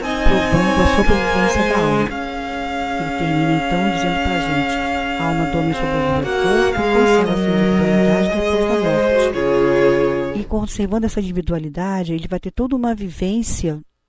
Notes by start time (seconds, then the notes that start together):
0.00 C4 D#4 D#5 G#5
0.53 C#5
1.05 A#3 G#4 C5
1.55 G#3
2.08 C#4 C#5 F5
5.72 C4
6.23 A#3 F#4 F#5
6.72 G#3 G#4 F5
7.24 F#3 A#4 D#5
8.29 G#3 G#4
8.81 C5
9.11 F#4
9.33 C#3 F4 G#4 C#5